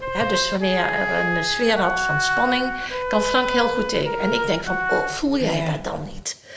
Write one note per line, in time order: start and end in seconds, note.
0.00 0.58 C5
0.60 1.74 G#4
1.74 2.90 F#4
2.90 4.05 B4
4.05 4.63 A#4
4.65 5.22 F#4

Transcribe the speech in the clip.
Hè? Dus wanneer er een sfeer had van spanning, kan Frank heel goed tegen. En ik denk van, oh, voel jij Ja. dat dan niet?